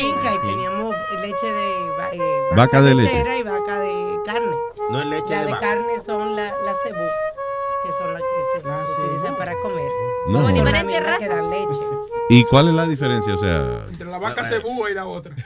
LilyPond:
\new Staff \with { instrumentName = "saxophone" } { \time 4/4 \tempo 4 = 139 cis''2 dis''4 cis''4~ | cis''4 c''4 ais'2 | gis'2 ais'4 gis'4~ | gis'4 ais'4 gis'4 cis''4 |
dis''4 cis''2 c''4 | cis''2 b'2~ | b'4 ais'4 gis'2 | ais'2 gis'2 | }